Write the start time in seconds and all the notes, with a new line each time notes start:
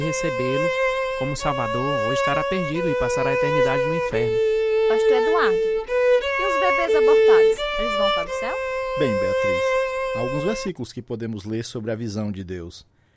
0.00 C5
1.39 C#5
2.73 B4
4.12 A4
5.88 B4
6.21 C#5
6.87 A4
7.57 D5
8.26 C5